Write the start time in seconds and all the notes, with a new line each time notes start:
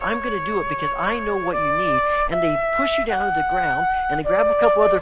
0.00 C#5
1.52 D5
2.30 E5
3.07 F#5
4.23 D5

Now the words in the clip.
I'm going to do it because I know what you need. And they push you down to the ground and they grab a couple other